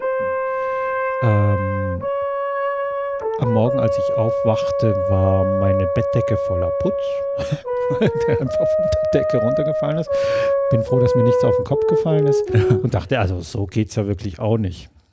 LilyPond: \new Staff \with { instrumentName = "horn" } { \time 4/4 \tempo 4 = 149 c''1~ | c''4 cis''2. | a'8 b'8 cis''2.~ | cis''1~ |
cis''2. b'4 | ais'4 dis''2.~ | dis''4 cis''2 b'4~ | b'4 a'4 gis'4 fis'4 | }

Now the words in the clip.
Hm. Ähm, am Morgen, als ich aufwachte, war meine Bettdecke voller Putz, der einfach von der Decke runtergefallen ist. Bin froh, dass mir nichts auf den Kopf gefallen ist und dachte, also so geht es ja wirklich auch nicht.